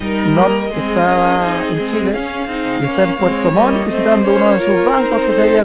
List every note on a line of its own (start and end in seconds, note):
0.00 0.70 G3
0.00 0.33 D#4
0.00 0.70 A#4
0.00 2.09 D#5
0.33 0.68 A#3
0.70 1.05 G#3
0.70 1.04 C4
0.70 2.82 G#4
1.04 1.40 A#3
1.04 1.40 C#4
1.40 1.75 C4
1.40 1.75 D#4
1.78 2.12 G#3
1.78 2.13 C4
2.12 2.46 C#4
2.12 2.48 C#4
2.12 3.53 F5
2.46 2.82 C4
2.46 2.83 D#4
2.83 3.18 A#3
2.83 3.17 C#4
2.83 3.89 C#5
3.17 3.52 G#3
3.17 3.52 C4
3.52 3.86 G3
3.52 3.88 A#3
3.52 4.23 D#5
3.86 4.22 A3
3.86 4.23 C4
3.86 4.59 C5
4.22 4.92 A#3
4.22 4.58 C#4
4.22 4.92 C#5
4.58 4.93 F4
4.58 5.29 A#4
4.92 5.63 C4
4.92 5.63 D#4
4.92 5.62 C5
5.29 5.63 A4